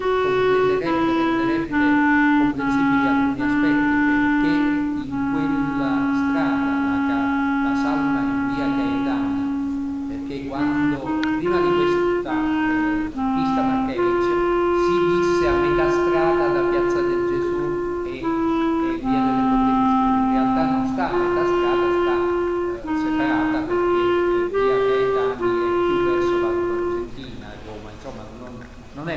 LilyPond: \new Staff \with { instrumentName = "clarinet" } { \time 4/4 \tempo 4 = 71 fis'4 e'4 d'4 cis'4 | d'2 cis'2~ | cis'1~ | cis'8 d'8 dis'8 f'4 dis'4 c'8~ |
c'8 f'2.~ f'8~ | f'4. e'4 c'4.~ | c'4 f'2 dis'4 | f'4 g'4 f'2 | }